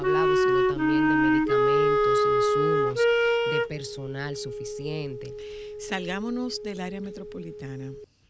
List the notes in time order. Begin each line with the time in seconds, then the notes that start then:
0.00 F#4
0.75 D#4
1.46 G#4
2.95 A#4
3.66 G#4